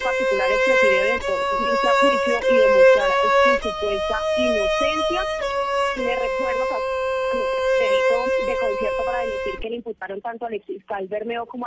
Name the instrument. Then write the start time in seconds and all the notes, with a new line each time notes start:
violin
0.00 C5
1.21 C#5
2.42 C5
2.99 C#5
3.62 D#5
5.41 C#5
5.97 C5